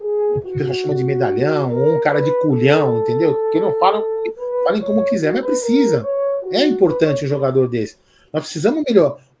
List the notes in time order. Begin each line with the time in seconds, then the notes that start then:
0.00 G#4
0.44 F#4
1.67 A#4
2.08 B4
2.50 A4
4.36 B4
4.79 C#5
5.21 F#4
5.41 B4
5.61 A#4
6.01 C#5
6.42 F#4
6.86 B4
7.03 C#5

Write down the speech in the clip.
o que o pessoal chama de medalhão, ou um cara de culhão, entendeu? Que não falam, falem como quiser, mas precisa. É importante um jogador desse. Nós precisamos melhor.